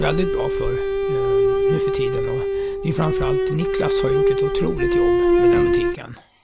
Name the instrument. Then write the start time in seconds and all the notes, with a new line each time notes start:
viola
0.00 G4
2.95 F#4
3.58 G4
4.77 F4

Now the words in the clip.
väldigt bra för eh, nu för tiden. Och det är framförallt Niklas har gjort ett otroligt jobb med den mm. butiken.